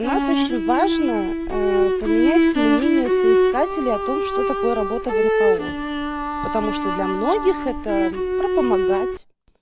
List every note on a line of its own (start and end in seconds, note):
0.03 0.49 C#4
0.49 1.49 E4
1.49 2.00 F#4
2.05 2.54 E4
2.54 2.80 D4
2.81 3.05 E4
3.05 3.52 F#4
3.52 5.05 G4
5.08 5.58 A4
5.58 7.87 D4
7.87 8.13 E4
8.14 9.15 F#4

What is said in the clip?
нас очень важно э, поменять мнение соискателей о том, что такое работа в НКО. Потому что для многих это про помогать,